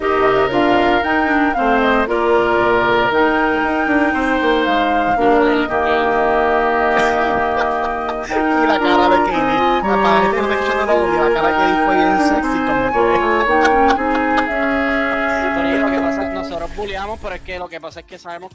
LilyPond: <<
  \new Staff \with { instrumentName = "flute" } { \time 4/4 \tempo 4 = 116 dis''4 f''4 g''4 f''8 dis''8 | d''2 g''2~ | g''4 f''4. dis''4.~ | dis''1 |
g''4 ais''4 gis''4 ais''4 | gis''2 g''2 | gis''2 g''4 gis''4 | e''1 | }
  \new Staff \with { instrumentName = "oboe" } { \time 4/4 ais'2. c''4 | ais'1 | c''2 ais'4 g'4~ | g'1 |
ais'2 dis''4 cis''4 | c''4 ais'2. | c''4 cis''2 gis'4~ | gis'1 | }
  \new Staff \with { instrumentName = "clarinet" } { \time 4/4 g'4 f'4 dis'8 d'8 c'4 | f'2 dis'2~ | dis'2 d'4 ais4~ | ais1 |
dis'4 f'4 dis'8 f'8 g'4~ | g'4 f'4 dis'2~ | dis'4 f'4 dis'8 cis'8 dis'4 | cis'1 | }
  \new Staff \with { instrumentName = "bassoon" } { \time 4/4 dis'4 d'4 dis'4 a4 | ais4 ais,4 dis4 dis'8 d'8 | c'8 ais8 gis4 ais4 dis4~ | dis1 |
dis'4 d'4 c'4 g4 | gis4 ais4 dis4 dis'8 d'8 | c'4 ais8 a8 ais4 c'4 | cis'2 cis2 | }
>>